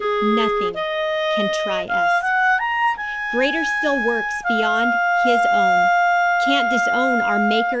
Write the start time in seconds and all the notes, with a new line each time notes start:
0.00 G#4
0.74 D#5
1.88 F5
2.22 F#5
2.59 A#5
2.96 G#5
4.43 F5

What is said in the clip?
Nothing can try us. Greater still works beyond his own. Can't disown our maker